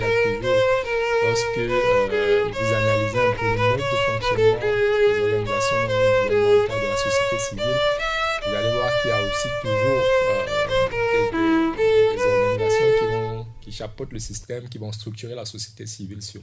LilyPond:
\new Staff \with { instrumentName = "violin" } { \time 4/4 \tempo 4 = 143 ais'4 c''4 ais'2 | b'4 gis'4 cis''4. b'8 | ais'8 b'8 cis''4 b'8 a'8 gis'4~ | gis'4 cis''4 c''4 gis'4 |
cis''2 d''4 e''4 | d''2. c''4~ | c''4 d''8 c''8 ais'4 e'4 | a'4 b'4 a'2 | }